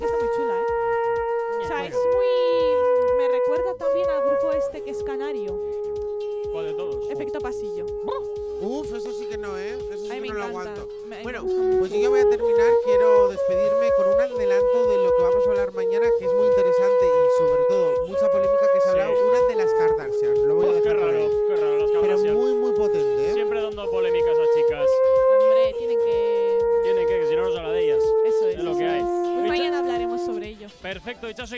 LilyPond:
\new Staff \with { instrumentName = "horn" } { \time 4/4 \tempo 4 = 63 ais'2 b'2 | cis''4 gis'2.~ | gis'1 | fis'8 gis'8 ais'8 b'8 cis''4 b'4~ |
b'8 ais'8 b'2 cis''4 | b'8 a'8 gis'2.~ | gis'4 ais'4 c''4 ais'4~ | ais'4 a'4 f'2 | }